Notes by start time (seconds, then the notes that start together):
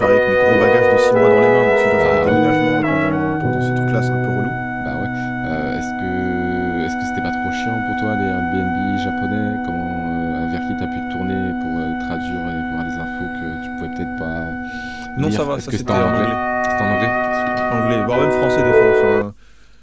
0.00 B3 F#4 D#5
0.57 A#3
1.13 G#3 G#4 E5
1.71 A#4
2.26 D#3 B4 F#5
2.82 C#4 E5
3.11 F#5
3.40 B2 D#4
4.52 B3
15.85 F#4 D#5
18.11 D#4 F#4 B4
18.68 A3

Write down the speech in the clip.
vais arriver avec mes gros bagages de 6 mois dans les mains. Donc si je dois faire bah des déménagements pendant, pendant ce truc là, c'est un peu relou. Bah ouais. Euh, est-ce que est-ce que c'était pas trop chiant pour toi les Airbnb japonais? Comment euh, vers qui t'as pu tourner pour traduire et voir les infos que tu pouvais peut-être pas. Non, ça va, ça c'était en anglais? C'est en anglais? Super. Anglais, voire même français des fois. Enfin,